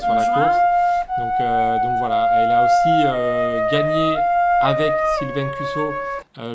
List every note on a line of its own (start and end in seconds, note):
0.00 1.03 F5
1.06 2.08 F#5
2.08 3.11 F5
3.12 4.15 D#5
4.15 4.65 F5
4.65 5.17 D#5
5.17 6.20 C#5